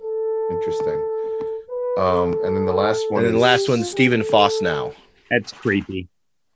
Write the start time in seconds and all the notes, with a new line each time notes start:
0.00 A4
1.68 B4
2.05 A4
3.31 G4
3.72 F4
3.92 G4
4.14 A4